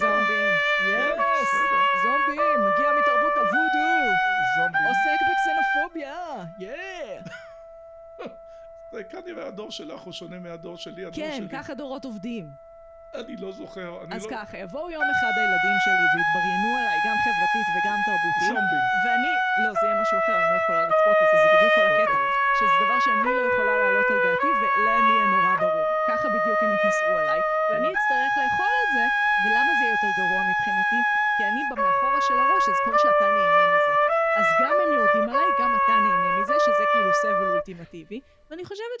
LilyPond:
\new Staff \with { instrumentName = "trumpet" } { \time 4/4 \tempo 4 = 51 d''4 cis''4 d''4 fis''4 | g''4 e''2.~ | e''1~ | e''8. fis''4 gis''2 fis''16~ |
fis''8. e''4 dis''4 cis''4 b'16~ | b'8. cis''4 dis''2 gis''16~ | gis''2. cis''4 | d''4 e''8 d''8 cis''4 d''4 | }